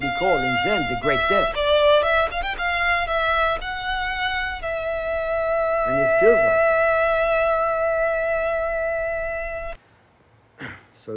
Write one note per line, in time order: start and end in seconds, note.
0.00 1.02 F5
1.02 1.53 E5
1.55 2.02 D5
2.02 2.28 E5
2.31 2.42 F5
2.42 2.55 G5
2.58 3.07 F5
3.07 3.58 E5
3.61 4.62 F#5
4.62 9.74 E5